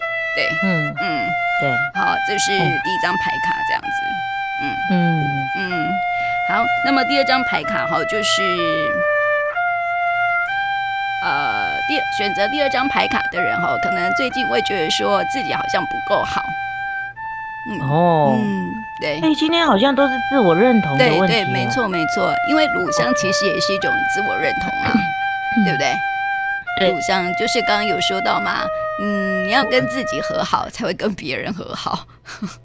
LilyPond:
\new Staff \with { instrumentName = "trumpet" } { \time 4/4 \tempo 4 = 63 e''4 f''4 g''4 a''4 | g''2 f''2 | e''4 d''4 f''4 g''4~ | g''2 f''4 g''4~ |
g''2 a''2~ | a''4 g''2 f''4 | d''4 g''2. | f''2 dis''2 | }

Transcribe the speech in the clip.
对，嗯。嗯，对，好，这是第一张牌卡，这样子。嗯。嗯。嗯，好，那么第二张牌卡哈，就是。呃，第选择第二张牌卡的人哈，可能最近会觉得说自己好像不够好。嗯哦，嗯，对。哎，今天好像都是自我认同的问题。对对，没错没错。因为乳香其实也是一种自我认同啊对不对？对。乳香就是刚刚有说到嘛，嗯，你要跟自己和好，才会跟别人和好。